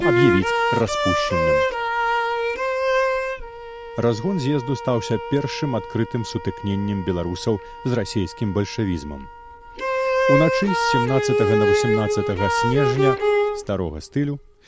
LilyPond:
\new Staff \with { instrumentName = "violin" } { \time 4/4 \tempo 4 = 141 f'4 ais'4 d''4 c''4 | ais'2 c''2 | ais'1~ | ais'1~ |
ais'1~ | ais'2. c''4~ | c''4 ais'4 gis'2~ | gis'4 ais'4 gis'8 g'8 gis'4 | }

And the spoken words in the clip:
объявить распущенным. разгон з'езду стаўся першым адкрытым сутыкненнем беларусаў з расійскім бальшавізмам. Уначы з 17 на 18 снежня старога стылю